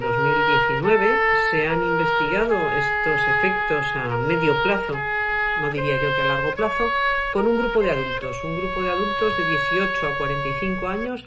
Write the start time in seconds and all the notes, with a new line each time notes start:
0.00 A#4
0.83 A4
1.68 A#4
2.48 G#4
4.10 A#4
4.92 G#4
5.76 C5
6.56 C#5
7.36 A#4
7.80 C5
8.21 C#5